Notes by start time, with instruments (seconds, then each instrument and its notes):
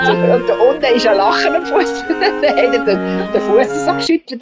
0.00 cello F3, clarinet F4 C5, horn A4
0.39 cello A#3, horn A#4, clarinet C#5
0.80 cello C4, clarinet D#4 D#5, horn G#4
1.23 cello C#4, clarinet C#4 F5
1.61 cello A#3, horn A#4, clarinet F#5
2.02 cello C4, clarinet D#4, horn G#4
2.45 cello C#4, clarinet C#4 F5
2.86 cello F#3, horn A#4, clarinet D#5
3.25 cello G#3, clarinet C4, horn G#4
3.65 cello C#3, clarinet C#4 F5
3.87 horn A#4